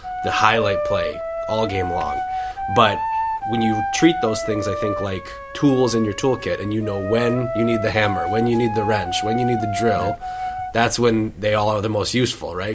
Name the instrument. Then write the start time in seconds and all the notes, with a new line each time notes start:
flute
0.00 F#5
0.54 D5
1.11 E5
1.67 F#5
2.55 G5
2.82 A5
3.40 G5
3.97 F#5
4.25 E5
4.49 D5
5.06 C#5
6.80 D#5
7.34 E5
7.92 F#5
8.50 G#5
9.04 F#5
9.60 F5
10.18 F#5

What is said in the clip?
the highlight play all game long, but when you treat those things, I think like tools in your toolkit, and you know when you need the hammer, when you need the wrench, when you need the drill. That's when they all are the most useful, right?